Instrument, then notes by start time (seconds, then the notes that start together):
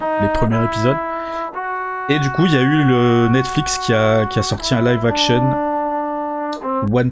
trombone
0.00 D#4
0.51 E4
1.54 F#4
4.58 E4
5.08 D4
6.62 C4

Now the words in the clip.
les premiers épisodes. Et du coup, il y a eu le Netflix qui a, sorti un live action One